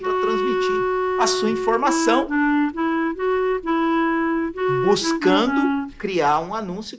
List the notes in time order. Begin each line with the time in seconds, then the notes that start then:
0.00 F#4
1.83 E4
2.26 D4
2.73 E4
3.15 F#4
3.63 E4
4.53 F#4
5.00 E4
5.19 D4
5.42 C#4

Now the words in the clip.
para transmitir a sua informação buscando criar um anúncio